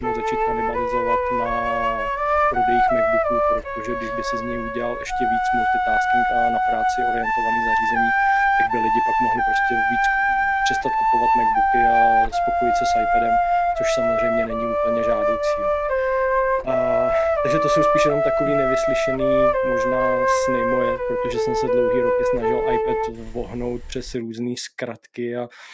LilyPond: \new Staff \with { instrumentName = "flute" } { \time 4/4 \tempo 4 = 83 a'4 b'4 cis''4 d''8 fis''8 | e''8 d''8 cis''2 fis''4~ | fis''2 a''4 g''4 | a''4 g''2 a''4 |
g''4 f''2 e''4 | d''2 c''4 e''4 | d''4 e''4. d''8 c''4~ | c''4 b'8 a'8 b'4 a'4 | }